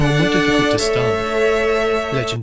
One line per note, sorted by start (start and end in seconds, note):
0.00 0.77 D4
0.00 2.36 A4
0.00 0.78 D5
0.00 0.78 F#5
0.78 2.36 A3
0.78 2.36 C#5
0.78 2.36 E5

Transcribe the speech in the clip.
are more difficult to stun. Legend